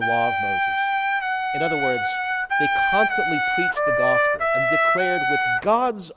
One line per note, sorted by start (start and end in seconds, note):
0.00 1.21 G5
1.21 2.46 F#5
2.49 3.10 G5
3.10 3.72 F#5
3.75 4.38 D5
4.39 4.98 E5
4.98 5.60 F#5